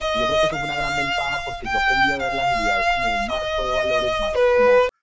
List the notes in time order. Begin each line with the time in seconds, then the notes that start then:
0.00 D#5
0.52 F5
1.65 G5
2.19 F5
3.28 D#5
4.35 B4